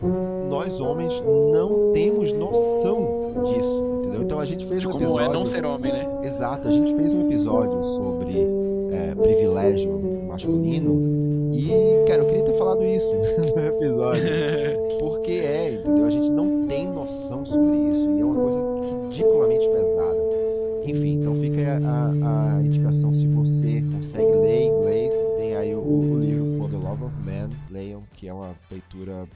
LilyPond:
\new Staff \with { instrumentName = "tuba" } { \time 4/4 \tempo 4 = 72 fis4 b8 a8 gis4 ais4 | b4 fis4 b4 cis'4 | d'4 b4 g4 a8 g8 | fis8 e8 d4 a2~ |
a2. d'4 | cis'4 d'4 b4 a4~ | a4 d2.~ | d4 a2 d4 | }